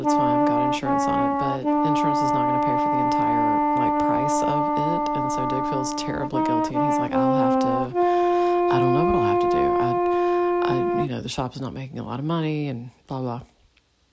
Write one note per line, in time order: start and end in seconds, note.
0.00 0.79 D4
0.79 1.58 C#4
1.58 6.30 D4
6.30 6.69 D#4
6.70 7.08 D4
7.08 7.87 C4
7.89 11.05 F4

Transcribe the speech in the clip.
It's fine. I've got insurance on it, but insurance is not going to pay for the entire like price of it, and so Dick feels terribly guilty, and he's like, I'll have to. I don't know what I'll have to do. I, I, you know, the shop is not making a lot of money, and blah blah.